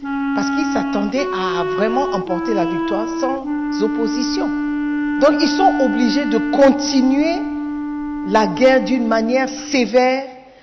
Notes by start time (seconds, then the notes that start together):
0.00 C#4
1.14 F#4
2.25 E4
3.42 D4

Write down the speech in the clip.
Parce qu'ils s'attendaient à vraiment emporter la victoire sans opposition. Donc ils sont obligés de continuer la guerre d'une manière sévère